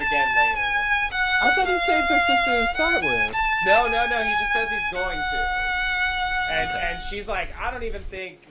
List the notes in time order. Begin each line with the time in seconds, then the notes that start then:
0.00 A5
0.55 G#5
1.11 F#5
1.64 F5
2.74 F#5
3.02 G#5
3.32 A5
3.84 G#5
4.94 F#5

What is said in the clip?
again later. I thought he saved her sister to start with. No, no, no. He just says he's going to. And Okay. and she's like, I don't even think